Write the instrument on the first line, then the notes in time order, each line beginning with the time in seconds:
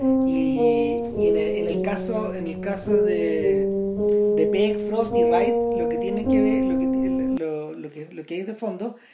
tuba
0.00 C4
0.56 A#3
1.15 G#3
1.71 F#3
2.85 G#3
3.41 G3
3.96 G#3
5.10 A#3
6.25 C4